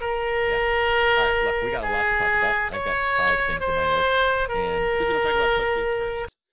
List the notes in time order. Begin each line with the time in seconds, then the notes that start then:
0.00 A#4
1.82 G#4
2.72 C#5
3.59 C5
4.48 A#4